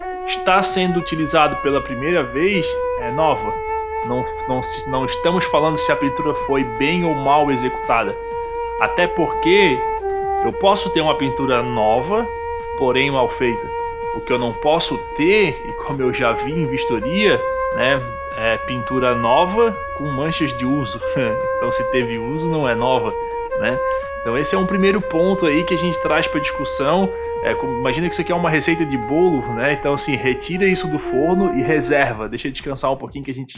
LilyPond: \new Staff \with { instrumentName = "flute" } { \time 4/4 \tempo 4 = 60 fis'4 cis''4. b'8 a'4~ | a'4 b'4. a'4. | ais'4 a'4 g'8 ais'4 a'8 | ais'1 |
gis'8 ais'8 c''4 cis''2~ | cis''4 c''4 ais'4. c''8 | cis''4 c''2 ais'4 | gis'2~ gis'8 fis'8 f'4 | }